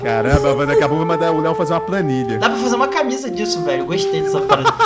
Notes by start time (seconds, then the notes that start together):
0.01 G#4
0.65 A4
1.94 G4
3.26 F4
3.89 G4